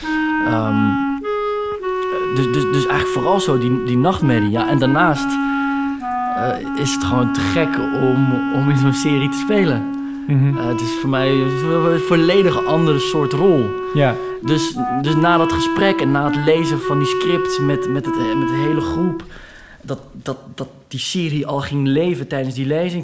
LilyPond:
\new Staff \with { instrumentName = "clarinet" } { \time 4/4 \tempo 4 = 100 dis'4 cis'4 gis'4 fis'4~ | fis'2. dis'8 e'8 | dis'8 cis'4. b4 cis'4~ | cis'1~ |
cis'4. e'4 fis'4.~ | fis'1 | e'8 b8 e'2 d'8 e'8 | fis'2 e'2 | }